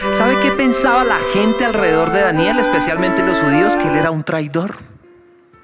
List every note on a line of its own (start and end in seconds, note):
0.00 0.57 G3
0.00 1.74 G4
0.00 0.55 B4
0.00 0.57 D5
0.55 1.16 C4
0.55 2.30 C5
0.55 1.74 E5
1.16 1.73 B3
1.73 2.32 A3
1.73 2.32 A4
1.73 2.32 F#5
2.33 2.92 B3
2.33 2.92 D4
2.33 2.93 B4
2.33 2.91 G5
2.92 3.50 C#4
2.92 3.49 E4
2.92 3.81 A4
2.92 3.50 E5
3.49 4.07 D4
3.49 4.07 F4
3.49 3.76 F5
3.76 4.05 G5
3.82 4.07 B4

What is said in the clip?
¿Sabe qué pensaba la gente alrededor de Daniel, especialmente los judíos? Que él era un traidor.